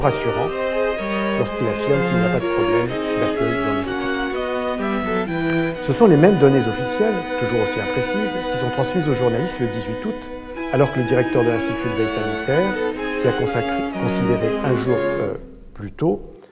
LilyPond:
<<
  \new Staff \with { instrumentName = "violin" } { \time 4/4 \tempo 4 = 125 dis''1 | f''4 cis''4 dis''4 e''4 | fis''4 dis''4 e''4 g''4 | fis''1~ |
fis''1~ | fis''2 gis''2~ | gis''4 fis''2 gis''8 fis''8 | f''4 dis''2 cis''4 | }
  \new Staff \with { instrumentName = "violin" } { \time 4/4 ais'4 c''4 cis''4 c''4~ | c''4 ais'4 gis'2 | fis'2 g'8 a'8 b'4~ | b'1~ |
b'1~ | b'1 | cis''2 b'8 a'8 gis'4~ | gis'4 ais'4 gis'8 fis'8 f'4 | }
  \new Staff \with { instrumentName = "viola" } { \time 4/4 g'4. gis'8 ais'4 gis'4~ | gis'4 f'4 dis'4 cis'4~ | cis'4 b2 e'4 | dis'1~ |
dis'1~ | dis'2 e'2~ | e'2 dis'2 | cis'2 c'4 gis4 | }
  \new Staff \with { instrumentName = "cello" } { \time 4/4 dis'8 d'8 c'4 g4 gis4 | f4 ais4 c'4 cis'4 | ais4 b4 g8 fis8 e4 | b1~ |
b1~ | b2 e'4 dis'4 | cis'8 b8 a4 b4 c'4 | cis'4 fis4 gis4 cis4 | }
>>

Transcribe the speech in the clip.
rassurant lorsqu'il affirme qu'il n'y a pas de problème d'accueil dans les hôpitaux. Ce sont les mêmes données officielles, toujours aussi imprécises, qui sont transmises aux journalistes le 18 août, alors que le directeur de l'Institut de veille sanitaire, qui a considéré un jour euh, plus tôt